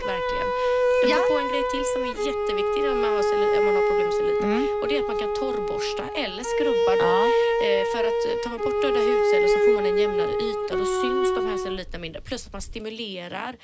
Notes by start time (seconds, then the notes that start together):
0.00 B4
2.15 G#4
6.42 A#4
8.56 G#4
10.69 F#4